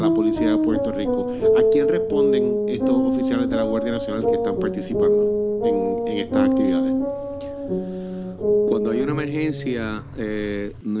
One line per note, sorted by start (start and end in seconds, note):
0.00 0.35 E4
0.35 0.70 D#4
0.73 1.05 C#4
1.05 1.40 B3
1.40 2.08 A3
2.08 2.78 G#3
2.79 3.49 C4
3.50 4.20 C#4
4.22 4.55 A#3
4.55 4.90 F#3
4.93 5.60 G#3
5.60 6.30 A#3
6.31 6.99 C4
6.99 7.68 C#4
7.68 8.38 F#3
8.41 9.08 G#3
9.08 9.77 C#3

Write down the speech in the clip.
la Policía de Puerto Rico. ¿A quién responden estos oficiales de la Guardia Nacional que están participando en, estas actividades? Cuando hay una emergencia, eh, no